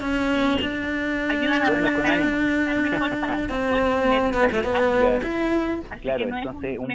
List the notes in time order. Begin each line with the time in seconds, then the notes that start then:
0.00 C#4
0.61 D4
3.49 C4
4.33 B3
4.52 A3
4.63 B3
5.22 E4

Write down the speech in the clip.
y ayudan a relajar, pensar mejor para después tener vitalidad. Claro. claro, entonces un,